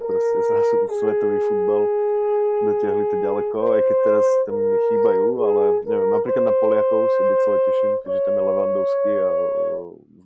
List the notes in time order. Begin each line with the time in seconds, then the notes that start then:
0.00 A#4
0.88 G#4
3.58 C5
4.49 A#4
5.36 G#4
5.86 A#4
6.25 C5
8.05 C#5